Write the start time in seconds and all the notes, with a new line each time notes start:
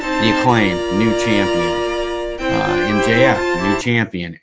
0.00 C4 D#4 C5 A5
0.47 A#3 F4 D5 A#5
2.38 C4 E4 C5 G5
2.65 D4 F4
2.88 E4 G4
3.12 C4 E4
3.34 F4 A5
3.58 E4 G4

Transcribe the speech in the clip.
the acclaim, new champion, uh, MJF, new champion.